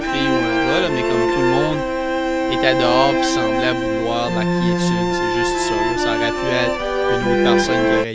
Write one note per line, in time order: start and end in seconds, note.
0.00 0.42 C4
0.00 0.85 E4
0.00 5.96 C5
0.00 0.85 G5
0.42 0.85 A#3
0.86 1.28 A3
0.86 1.69 F4
0.86 1.72 A5
1.30 1.73 A#3
1.69 4.27 C4
1.69 4.23 E4
1.69 4.23 G5
4.23 5.10 F3
4.23 6.77 F4
4.23 6.77 A5
5.10 5.52 F4
5.52 5.95 E4
5.95 6.35 D4
5.95 7.22 D5
6.35 6.77 C4
6.77 7.19 B3
6.77 7.21 G4
6.77 8.04 G5
7.21 7.63 G3
7.21 7.66 F4
7.21 7.65 B4
7.64 8.04 A3
7.64 8.04 E4
7.64 8.04 C5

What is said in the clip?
fille ou un gars, là, mais comme tout le monde était dehors puis semblait vouloir la quiétude, c'est juste ça, là. Ça aurait pu être une autre personne qui aurait